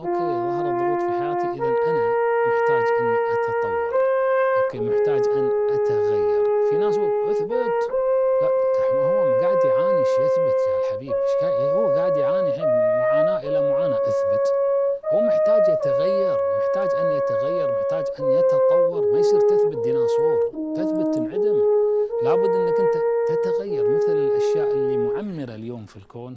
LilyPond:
\new Staff \with { instrumentName = "horn" } { \time 4/4 \tempo 4 = 76 f'2 ais'2~ | ais'4 c''4 gis'2~ | gis'4. ais'8 c''2~ | c''2 cis''2 |
dis''4 cis''2 dis''4 | cis''2. c''4 | gis'4 ais'4 dis'4 gis'4 | ais'2 gis'2 | }